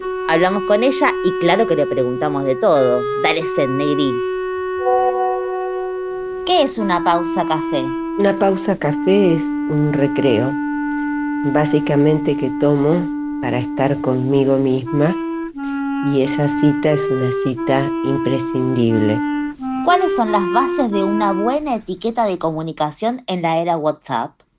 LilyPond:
\new Staff \with { instrumentName = "clarinet" } { \time 4/4 \tempo 4 = 89 fis'1 | gis'4 fis'2.~ | fis'2 e'2~ | e'4 d'2.~ |
d'1~ | d'2 e'4 cis'4 | d'4 g'4 e'2 | d'4 c'8 g'8 f'4 e'4 | }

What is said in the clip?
Hablamos con ella y claro que le preguntamos de todo. Dale sed, negri. ¿Qué es una pausa café? Una pausa café es un recreo, básicamente que tomo para estar conmigo misma y esa cita es una cita imprescindible. ¿Cuáles son las bases de una buena etiqueta de comunicación en la era WhatsApp?